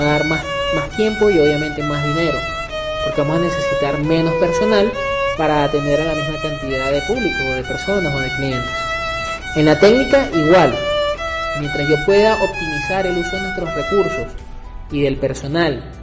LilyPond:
\new Staff \with { instrumentName = "violin" } { \time 4/4 \tempo 4 = 134 fis''4 cis''4 fis''2 | e''2 dis''4 cis''4~ | cis''4 b'2 cis''4 | dis''2. e''8 fis''8 |
g''4 fis''2 e''4~ | e''4 fis''2 e''4 | d''4 e''4 fis''4 a''4 | gis''4 fis''4. e''4. | }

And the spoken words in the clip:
a dar más, más tiempo y obviamente más dinero, porque vamos a necesitar menos personal para atender a la misma cantidad de público, de personas o de clientes. En la técnica igual, mientras yo pueda optimizar el uso de nuestros recursos y del personal